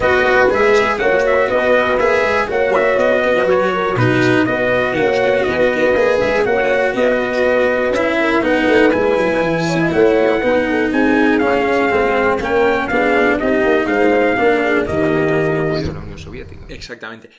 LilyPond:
<<
  \new Staff \with { instrumentName = "trumpet" } { \time 4/4 \tempo 4 = 121 dis''4 e''4 fis''8 e''8 dis''4 | e''4 fis''8 e''8 dis''4 cis''4 | b'4 dis''4 fis''4 dis''4~ | dis''8 e''8 fis''4 dis''2 |
e''4 fis''4 gis''2 | fis''2 gis''4 f''4~ | f''4 g''4 f''4 dis''4 | f''2 dis''2 | }
  \new Staff \with { instrumentName = "horn" } { \time 4/4 b'2 cis''4 b'4~ | b'4 cis''4. b'4 ais'8 | fis'4 b'4 cis''4 b'4~ | b'4 cis''4 b'2~ |
b'8 ais'8 b'2~ b'8 cis''16 dis''16 | cis''4 b'8 a'8 gis'2~ | gis'4 ais'4 gis'4 g'4 | c''4 ais'8 gis'8 g'2 | }
  \new Staff \with { instrumentName = "cello" } { \time 4/4 fis'4 gis'4 fis'2 | gis'4 fis'2. | dis'4 fis'2. | gis'4 fis'2. |
e'4 dis'4 e'2~ | e'4 dis'2 cis'4 | c'4 cis'4 d'4 dis'4~ | dis'4 d'4 ais2 | }
  \new Staff \with { instrumentName = "tuba" } { \time 4/4 b4 gis4 ais4 b4 | ais8 gis8 ais4 b4 fis4 | b,4 b4 ais4 b4 | ais8 gis8 ais4 b2 |
cis'4 b8 a8 gis8 fis8 e4 | a4 b4 c'4 cis'4 | gis4 ais4 b4 c'8 ais8 | gis4 ais4 dis2 | }
>>